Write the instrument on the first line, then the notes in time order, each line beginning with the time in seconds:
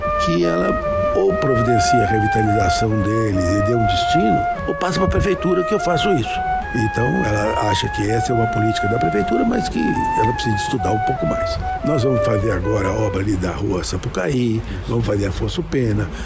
flute
0.00 D5
0.40 D#5
0.82 D5
1.26 D#5
1.66 F5
2.06 G5
2.45 F5
2.89 C#5
3.32 D#5
3.72 F5
4.55 C#5
5.37 D#5
5.78 F5
6.23 F#5
6.61 G#5
7.44 A#5
7.83 G#5
8.06 F#5
8.27 F5
9.49 F#5
9.74 G#5
9.94 A5
10.34 G#5
10.76 F#5
11.16 E5
11.59 F#5
11.80 E5
12.00 D5
12.40 C#5
12.61 B4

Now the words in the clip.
que ela ou providencia a revitalização deles e dê um destino, ou passa para a prefeitura que eu faço isso. Então, ela acha que essa é uma política da prefeitura, mas que ela precisa estudar um pouco mais. Nós vamos fazer agora a obra ali da rua Sapucaí, vamos fazer Afonso Pena,